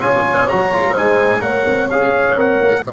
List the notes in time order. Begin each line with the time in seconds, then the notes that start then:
0.00 C#4 F4 C#5 G#5
0.48 F#3 F#4 A#5
0.72 F4
0.92 D#4 C5 G#5
0.98 G#3
1.39 A#3 A#4 C#5 F#5
1.66 C4
1.90 C#4 G#4 F5
2.36 C4 A#4 F#5
2.61 A#3